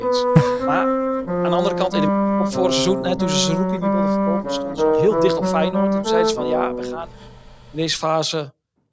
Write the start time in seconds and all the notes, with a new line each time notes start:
0.00 B3
0.58 C4
1.26 F3
1.90 G3
2.51 C3
3.17 F#3
3.80 G3
4.42 C#3
4.76 D#3
5.09 E3
5.39 F#3
5.72 G3
6.03 A3
6.33 B2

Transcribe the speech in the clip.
eens. maar aan de andere kant, in de op vorig seizoen, net toen ze Zerouki niet wilden verkopen, toen stonden ze nog heel dicht op Feyenoord. Toen zeiden ze van, ja, we gaan in deze fase